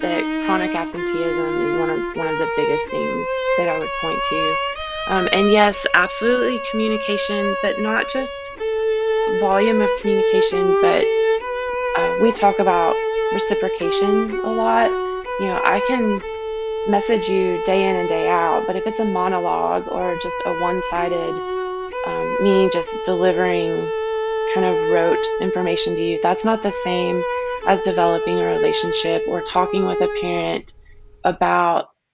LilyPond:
\new Staff \with { instrumentName = "violin" } { \time 4/4 \tempo 4 = 63 dis'4 f'4~ f'16 ais'8. c''4 | cis''4 dis''4 cis''2~ | cis''4 a'4 b'8 a'8 g'8 a'8 | b'4 a'4. g'8 fis'4 |
b'4 a'2.~ | a'4 b'4 fis'4 b'4 | a'1 | b'4 a'2 gis'4 | }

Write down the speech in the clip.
that chronic absenteeism is one of one of the biggest things that I would point to. Um, and yes, absolutely communication, but not just volume of communication, but uh, we talk about reciprocation a lot. You know, I can message you day in and day out, but if it's a monologue or just a one sided, um, me just delivering kind of rote information to you, that's not the same as developing a relationship or talking with a parent about,